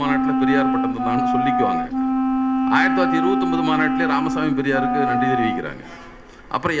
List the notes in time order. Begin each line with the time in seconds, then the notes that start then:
0.00 C4
0.94 B3
1.88 C4
4.69 B3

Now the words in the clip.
மாநாட்டில் பெரியார் பட்டம் தந்தாங்கன்னு சொல்லிக்குவாங்க. ஆயிரத்தி தொள்ளாயிரத்தி இருபத்தொம்பது மாநாட்டிலே ராமசாமி பெரியாருக்கு நன்றி தெரிவிக்கிறாங்க. அப்புறம்